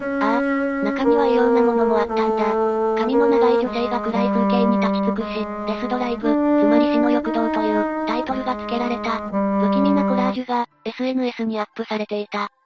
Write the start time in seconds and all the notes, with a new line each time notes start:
0.00 C#4
1.03 A#3
2.08 A3
3.11 A#3
3.64 G#3
4.13 G3
5.18 G#3
6.21 D4
7.23 D#4
8.29 G#3
9.31 G3